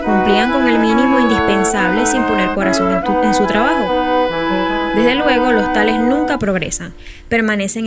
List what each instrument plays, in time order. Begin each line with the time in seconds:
0.00 bassoon D#4, clarinet F#4, oboe B4, flute F#5
0.43 clarinet E4, bassoon E4, flute G#5
0.72 bassoon D#4
0.87 bassoon C#4, oboe C#5
1.10 bassoon B3
1.29 bassoon A3, flute F#5
1.72 bassoon B3, clarinet D#4, oboe B4
1.94 bassoon A3
2.13 bassoon G#3, oboe C5
2.57 bassoon C#4, clarinet E4, oboe G#4, flute E5
2.75 oboe E4, clarinet A4
3.02 bassoon B3, clarinet D#4, oboe B4, flute F#5
3.42 bassoon E4, clarinet E4, flute G#5
3.85 bassoon B3, clarinet D#4, flute F#5
4.29 bassoon E3, clarinet E4, flute G#5
4.48 bassoon F#3
4.68 bassoon G#3
4.95 bassoon E3
5.13 bassoon B3, clarinet D#4, flute F#5